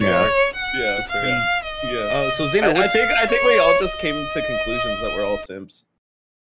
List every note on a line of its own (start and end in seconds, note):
0.00 0.53 C#5
0.53 1.07 F#5
1.08 1.62 F5
1.62 2.71 D#5
2.75 3.28 F5
3.28 3.82 C#5
3.82 5.45 D#5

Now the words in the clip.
Yeah. Yeah. That's fair. Mm. Yeah. Uh, so Xander, I, I think I think we all just came to conclusions that we're all simps,